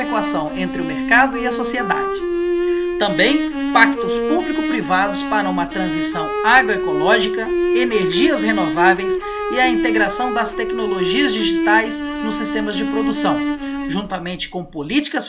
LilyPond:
\new Staff \with { instrumentName = "viola" } { \time 4/4 \tempo 4 = 137 d'4 c'2 ais4 | g'4 f'2 dis'4 | cis'4 ais4 dis'4 cis'4~ | cis'4 dis'4 gis'4 fis'4~ |
fis'4 f'4 fis'8 f'8 dis'4 | f'8 fis'8 gis'4 e'4 gis'4 | fis'2 e'4 d'4~ | d'4 cis'4 d'4 cis'4 | }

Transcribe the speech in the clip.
equação entre o mercado e a sociedade. Também pactos público-privados para uma transição agroecológica, energias renováveis e a integração das tecnologias digitais nos sistemas de produção, juntamente com políticas